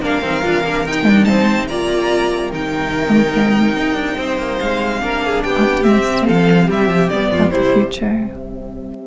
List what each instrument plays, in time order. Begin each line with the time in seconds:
0.00 cello A#3, viola D4, violin A#4 F5
0.21 cello C4, viola D#4
0.42 cello D4, viola F4
0.63 cello A#3, viola D4
0.85 cello D#4, viola D#4, violin G5
1.07 cello D4
1.24 cello C4, violin C5 A5
1.67 cello A#3, viola F4, violin D5 A#5
2.51 cello D#3, viola D#4, violin A#4 G5
3.76 cello D#4
3.93 cello D4
4.17 cello C4, violin C5
4.37 cello A#3
4.59 cello G#3, violin F5
5.00 cello A#3, viola D4, violin A#4
5.24 violin G#4
5.42 cello B3, violin G4 G5
5.83 cello C4, viola C4, violin E5
6.25 cello F3, violin A4 F5
6.66 cello G3, violin G4 E5
6.88 cello F3
7.08 cello G3, viola B3, violin D5
7.30 cello F2, violin F4
7.50 cello C3, viola G3, violin E4 C5